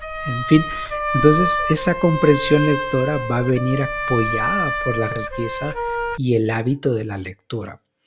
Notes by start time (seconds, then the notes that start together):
0.00 D#5
0.89 D5
1.76 C5
3.54 D5
5.30 C5
5.74 A#4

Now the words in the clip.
en fin. Entonces, esa comprensión lectora va a venir apoyada por la riqueza y el hábito de la lectura.